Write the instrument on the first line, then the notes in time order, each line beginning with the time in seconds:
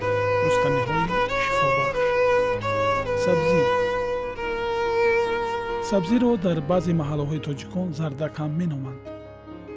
violin
0.00 B4
0.85 A#4
1.08 B4
1.28 C#5
1.93 B4
2.61 C#5
3.05 B4
4.35 A#4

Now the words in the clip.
рустаниҳои шифобахш. Сабзӣ. Сабзиро дар баъзе маҳаллаҳои тоҷикон зардак ҳам меноманд.